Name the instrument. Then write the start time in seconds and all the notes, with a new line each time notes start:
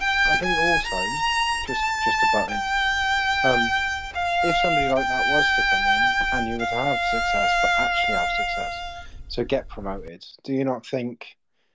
violin
0.00 G5
0.43 G#5
0.84 A#5
1.67 A5
2.48 G5
4.14 F5
4.95 G5
6.58 F5